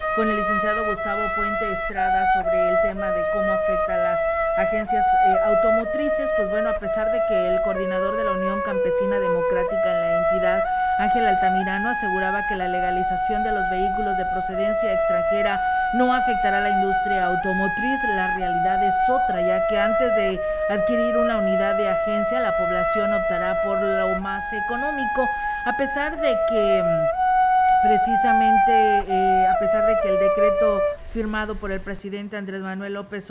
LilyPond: \new Staff \with { instrumentName = "flute" } { \time 4/4 \tempo 4 = 62 dis''4 e''4 fis''8 e''8 dis''4 | e''4 fis''8 e''8 dis''4 e''4 | cis''4 b'4 e''4 fis''4 | gis''4 fis''2 e''4 |
fis''2 gis''4 fis''4 | e''4 dis''4 e''2~ | e''4 gis''2 e''4 | fis''4 g''4 fis''8 e''8 d''4 | }